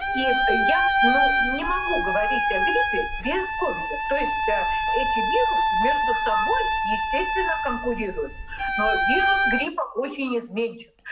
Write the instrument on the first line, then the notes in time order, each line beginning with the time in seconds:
violin
0.00 G5
1.61 G#5
3.23 A5
8.58 G5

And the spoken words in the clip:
И я ну, не могу говорить о гриппе без ковида. То есть э, эти вирусы между собой, естественно, естественно, конкурируют. Но вирус гриппа очень изменчив.